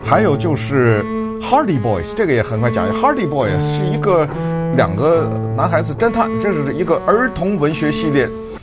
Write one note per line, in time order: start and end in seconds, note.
0.02 0.86 A2
0.86 1.71 A3
1.71 2.56 G#3
2.56 3.42 A3
3.44 4.29 D3
4.32 5.14 E3
5.14 5.99 A2
6.01 6.85 A3
6.85 7.70 F#3
7.71 8.56 A3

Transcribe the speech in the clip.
还有就是。Hardy Boys 这个也很快讲一下。Hardy Boys 是一个 两个男孩子侦探，这是一个儿童文学系列，